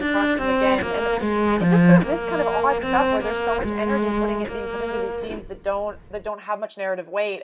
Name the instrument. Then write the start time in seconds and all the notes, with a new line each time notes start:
cello
0.00 D4
0.38 C4
0.81 A#3
1.21 G#3
1.60 F3
2.02 A#3
2.82 C4
3.20 A#3
3.63 G#3
4.48 A#3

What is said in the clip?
across them again. And it just sort of this kind of odd stuff where there's so much energy putting it being put into these scenes that don't that don't have much narrative weight.